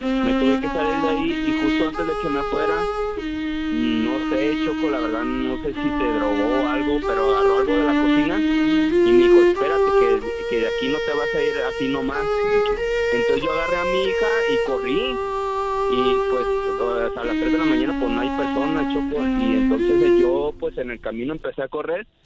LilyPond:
\new Staff \with { instrumentName = "viola" } { \time 4/4 \tempo 4 = 94 c'4 cis'4 dis'4 gis'4~ | gis'4 dis'2.~ | dis'4 d'2 g'4 | d'4 dis'4 f'4 g'4 |
ais'2. gis'4 | ais'4 c''4 ais'4 g'4~ | g'2. dis'4 | cis'2 c'4 f'4 | }